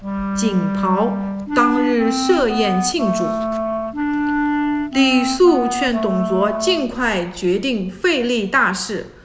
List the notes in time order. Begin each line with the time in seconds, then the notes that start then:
0.00 G3
1.47 D4
1.95 C4
2.45 B3
2.96 A3
3.93 D4
4.89 C4
5.41 B3
5.91 A3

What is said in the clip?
锦袍。当日设宴庆祝。李肃劝董卓尽快决定废立大事，